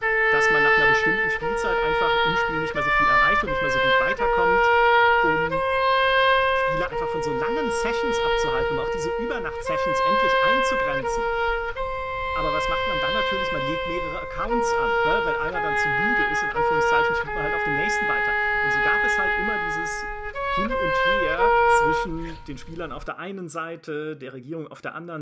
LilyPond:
\new Staff \with { instrumentName = "oboe" } { \time 4/4 \tempo 4 = 87 a'2 ais'2 | d''4 c''4 ais'2 | c''2 ais'2~ | ais'2 c''2 |
ais'4 c''2.~ | c''4 ais'4. gis'4. | ais'4 gis'2.~ | gis'4. cis''8 c''4 ais'4 | }